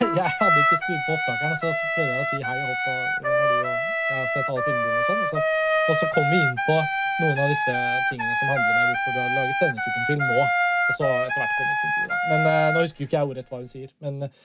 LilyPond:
\new Staff \with { instrumentName = "trumpet" } { \time 4/4 \tempo 4 = 149 e'8 fis''8 e''4 fis''2 | e''2 fis''2 | d''4 e''2~ e''16 d''8.~ | d''4~ d''16 dis''2 f''8.~ |
f''16 g''2 gis''4 g''8.~ | g''16 gis''4 f''4 g''4.~ g''16~ | g''16 fis''4 f''2 dis''8. | gis''2 f''2 | }